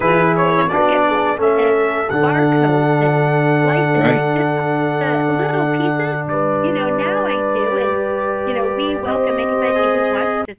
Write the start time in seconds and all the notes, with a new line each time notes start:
0.00 E3 E4 G#4 B4
0.36 C#5
0.68 B3 D4 F#4 D5
1.07 G#4
1.37 A3 C#4 A4 E5
2.09 D3 D4 F#5
6.27 G3 B4 D5
7.70 G4
9.05 C4 C5 D#5
9.75 G#4